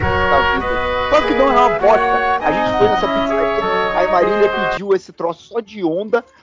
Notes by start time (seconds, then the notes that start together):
0.00 F#3 F#4 A#4 C#5
0.59 B3 B4 D#5
1.20 A#3 G#4
1.49 G#3 E5
1.78 A#3 F#4 C#5 F#5
2.39 C4 D#4 D#5 G#5
2.71 F#5
3.00 C#4 E4 E5
3.29 G#4 C#5
3.60 F#3 A4 D#5
3.93 D#4
4.20 G#3 G#4 C5
4.52 F#4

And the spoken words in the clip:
da vida. Claro que não, era uma bosta. A gente foi nessa pizzaria, aí Marília pediu esse troço só de onda,